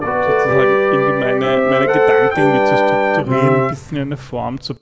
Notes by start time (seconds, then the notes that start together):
0.00 B3 F#4 B4 D5
0.25 A3
0.48 G3 G4
1.42 C4 C5 E5
1.84 A3 A4 F#5
2.30 G3 D4 B4 G5
3.25 C3 C4 G4 E5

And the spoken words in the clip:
sozusagen irgendwie meine, meine Gedanken irgendwie zu strukturieren und ein bisschen in eine Form zu